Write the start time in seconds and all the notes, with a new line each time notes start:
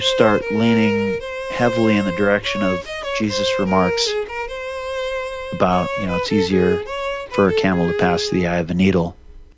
0.00 C5
0.40 A#4
1.19 C5
2.43 C#5
2.85 D#5
3.03 C#5
3.28 C5
3.65 A#4
4.05 G#4
4.28 A#4
4.47 C5
5.70 C#5
6.07 B4
6.29 A4
6.50 G#4
6.86 C#5
7.30 B4
7.47 A4
7.71 G#4